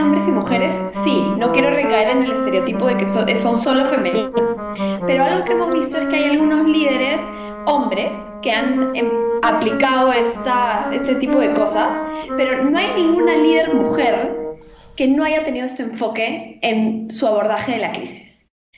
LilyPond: \new Staff \with { instrumentName = "bassoon" } { \time 4/4 \tempo 4 = 132 g4 fis4 g4 e4 | a8 b8 c'4 g2 | c'4. ais8 gis8 g8 f4 | ais8 c'8 cis'4 gis2~ |
gis2~ gis8. cis'8 c'8 ais16~ | ais8. dis'8 cis'8 c'8 ais8 gis4 cis'16~ | cis'8. d'4 dis'4~ dis'16 c'4 | gis4 ais4 dis2 | }